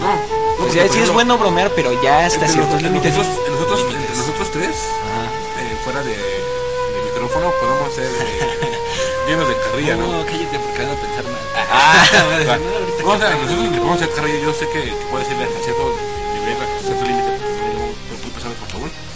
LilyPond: \new Staff \with { instrumentName = "flute" } { \time 4/4 \tempo 4 = 107 gis'8 a'8 b'4. a'8 b'4 | a'8 g'8 fis'4 b'4 a'4~ | a'2. b'4~ | b'4 c''4 ais'2 |
c''4. ais'8 gis'2 | cis''4. c''8 ais'4. a'8 | f'4 ais'4. gis'4 ais'8~ | ais'8 gis'4. g'4 gis'4 | }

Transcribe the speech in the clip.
No, no, o sea, sí es bueno bromear, pero ya hasta entre ciertos nosotros- límites. Nosotros, nosotros, Límites. entre nosotros tres, eh, fuera de micrófono, podemos ser eh, llenos de carrilla, ¿no? No, cállate porque van a pensar mal. Ah, Va. no, ahorita No, o sea, que- nosotros nos podemos hacer carrilla. Yo sé que, que puedo decirle a cierto nivel, a cierto límite, porque no me llevo muy, pesado con Saúl.